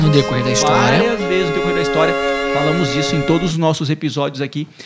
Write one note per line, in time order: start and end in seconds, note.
0.00 1.18 G#3
0.00 3.50 G#4
0.00 1.18 C5
0.00 1.18 D#5
1.18 3.51 C#4
1.18 3.51 C#5
1.18 3.51 F5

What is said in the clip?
No decorrer da história. Várias vezes no decorrer da história. Falamos disso em todos os nossos episódios aqui.